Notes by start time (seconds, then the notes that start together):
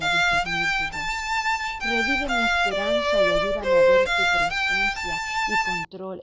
0.00 F5
0.45 G5
0.92 A5
1.80 G5
2.28 F5
2.70 D5
3.63 C5
4.06 F5
4.49 G5
4.95 A5